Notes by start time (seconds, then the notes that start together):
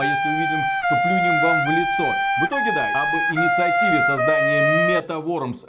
0.00 G5
0.82 F5
1.65 G5
2.51 G#5
3.35 F5
4.17 D#5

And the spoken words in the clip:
а если увидим, то плюнем вам в лицо. В итоге, да, об инициативе создания MetaWorms